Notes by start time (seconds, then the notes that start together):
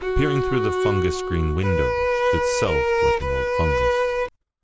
0.01 F#4
1.62 B4
2.65 A#4
3.20 B4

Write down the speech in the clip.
peering through the fungus-green windows, itself like an old fungus.